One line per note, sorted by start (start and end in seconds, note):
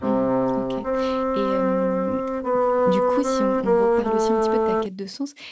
0.00 0.81 C3
0.83 2.43 C4
2.43 3.22 B3
3.22 3.63 C4
3.64 4.03 A#3
4.03 4.84 A3